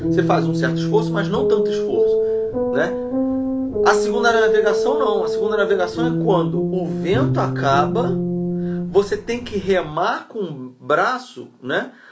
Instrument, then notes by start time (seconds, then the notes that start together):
tuba
0.00 E3
1.34 G#3
1.93 A3
2.53 B3
3.11 C4
3.72 G#3
4.30 A3
5.94 E3
6.52 F3
7.12 C3
7.71 F3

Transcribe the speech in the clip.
Você faz um certo esforço, mas não tanto esforço, né? A segunda navegação não. A segunda navegação é quando o vento acaba, você tem que remar com o braço, né,